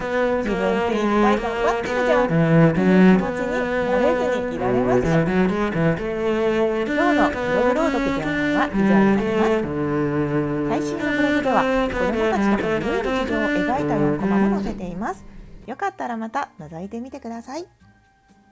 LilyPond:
\new Staff \with { instrumentName = "cello" } { \time 4/4 \tempo 4 = 131 b4 ais4 gis4 ais4 | b4 e4 fis4 b4~ | b2 b,4 e8 fis8 | gis8 e8 a2 d'4 |
b4 cis'4 d'4 g4 | a4 d2. | d'4 c'4 b8 a8 g8 a8 | ais8 c'8 d'4 d4 g4 | }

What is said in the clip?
自分っていっぱい頑張ってるじゃんっていう気持ちになれずにいられません。今日のブログ朗読前半は以上になります。最新のブログでは子どもたちとのゆるい日常を描いた4コマも載せています。よかったらまた覗いてみてください。